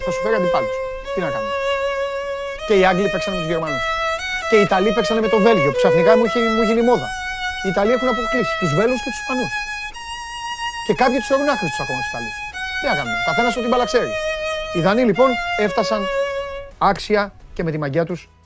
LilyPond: \new Staff \with { instrumentName = "violin" } { \time 4/4 \tempo 4 = 115 c''2 cis''2~ | cis''4 dis''2 e''4 | fis''8 e''8 dis''4 cis''4 b'4 | e''4 fis''2 e''4~ |
e''4 gis''2 ais''4~ | ais''4 gis''2. | fis''4 f''4 dis''2~ | dis''4 f''4 cis''2 | }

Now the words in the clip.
Θα σου φέρει αντιπάλους. Τι να κάνουμε. Και οι Άγγλοι παίξαν με τους Γερμανούς. Και οι Ιταλοί παίξαν με το Βέλγιο που ξαφνικά μου, είχε, μου γίνει μόδα. Οι Ιταλοί έχουν αποκλείσει τους Βέλγους και τους Ισπανούς. Και κάποιοι τους θεωρούν άχρηστους ακόμα τους Ιταλούς. Τι να κάνουμε. Ο καθένας ό,τι μπαλα ξέρει. Οι Δανείοι λοιπόν έφτασαν άξια και με τη μαγιά τους